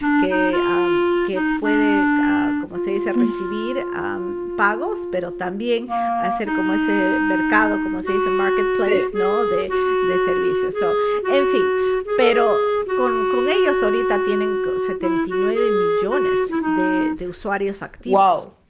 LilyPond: \new Staff \with { instrumentName = "clarinet" } { \time 4/4 \tempo 4 = 112 d'8 dis'8 f'4. dis'8 d'4~ | d'4 f'2.~ | f'2. ais4 | dis'2. fis'4~ |
fis'4 gis'4 fis'2 | gis'4 fis'4. gis'16 a'16 gis'4 | fis'1 | e'8 fis'8 gis'4 fis'8. e'16 dis'4 | }